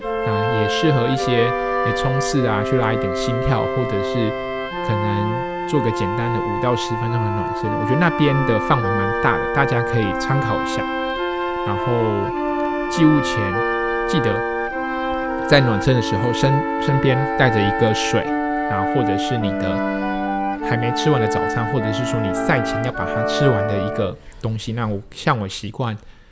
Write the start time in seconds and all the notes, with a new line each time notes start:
0.00 A3 A4 C5 F5
1.16 B3 G4 D5
2.34 C4 C5 E5
3.54 C3
4.69 F3 F4 A5
5.87 F4
7.06 E4
7.63 D4 D5
8.22 C4
8.80 A#3 G5
9.96 C4 E4 C5
11.15 F4 A5
11.75 E4
12.32 D4 D5
12.92 C4
13.51 A#3 G5
14.70 C4 E4 C5
15.27 A#4
15.85 C#4 A4 A5
17.07 G5
18.22 D4 F#5
19.39 G3 B4 E5
19.99 F#5
20.26 G5
20.59 A3 A4 F#5
21.75 A2 C#4 E5
22.34 G4
22.92 D3 A3 F#4 D5